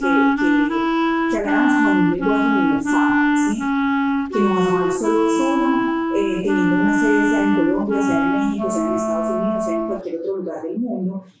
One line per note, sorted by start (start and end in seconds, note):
0.01 0.36 C#4
0.36 0.68 D4
0.68 1.40 E4
1.44 2.16 D4
2.18 2.82 C#4
2.82 3.54 D4
3.56 4.28 C#4
4.30 4.99 F#4
4.99 6.42 E4
6.44 7.86 D4
7.86 8.56 C#4
8.56 9.99 A3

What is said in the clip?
que, que, que habláramos como en un lenguaje universal, ¿sí? que no hay solo es uno, eh, teniendo una sede sea en Colombia, sea en México, sea en Estados Unidos, sea en cualquier otro lugar del mundo.